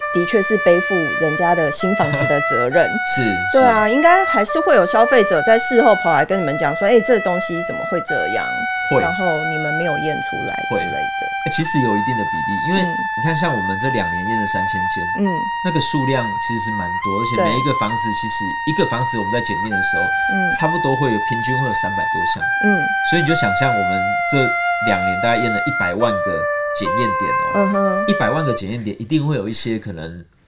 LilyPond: \new Staff \with { instrumentName = "trumpet" } { \time 4/4 \tempo 4 = 67 d''2 e''4 fis''4 | e''4 d''4 fis''4 e''4~ | e''4 fis''2 g''4~ | g''4 a''2.~ |
a''4 ais''2 c'''4 | ais''2 g''4 a''4~ | a''4 g''4 f''2~ | f''4 d''4 c''4 d''4 | }